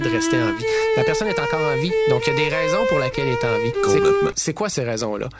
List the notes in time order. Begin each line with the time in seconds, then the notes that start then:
0.00 E4
0.60 A4
1.23 A#4
1.88 A4
2.19 A#4
2.49 C5
3.12 A#4
3.73 G4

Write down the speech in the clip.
de rester en vie. La personne est encore en vie, donc il y a des raisons pour lesquelles elle est en vie. C'est- Complètement. C'est quoi ces raisons-là?